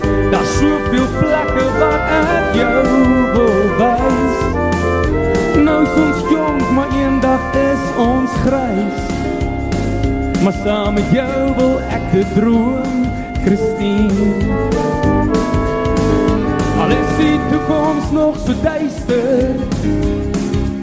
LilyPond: <<
  \new Staff \with { instrumentName = "trumpet" } { \time 4/4 \tempo 4 = 106 d''2 e''4 f''4 | g''8 f''8 e''4 d''4 c''4 | d''4 e''4 f''4 c''4 | d''2. f''4~ |
f''1~ | f''1~ | f''4 e''4 d''4 cis''4~ | cis''4 d''2. | }
  \new Staff \with { instrumentName = "horn" } { \time 4/4 b'2 c''2 | d''4. c''4 b'8 a'8 g'8 | f'4 g'4 a'2 | ais'1~ |
ais'1~ | ais'1 | a'4 ais'8 a'4 g'8 a'4~ | a'1 | }
  \new Staff \with { instrumentName = "trombone" } { \time 4/4 g'2. a'4 | g'2~ g'8 f'8 e'4 | d'8 c'8 ais4 c'4 f'4~ | f'2. d'4~ |
d'1~ | d'1~ | d'4. cis'8 d'4 e'4~ | e'4 fis'2. | }
  \new Staff \with { instrumentName = "tuba" } { \time 4/4 g2 c'8 b8 a4 | b4 c'4 g4 a4 | ais8 a8 g4 f2 | ais1~ |
ais1~ | ais1 | a4 g8 a8 ais4 a4~ | a4 d2. | }
>>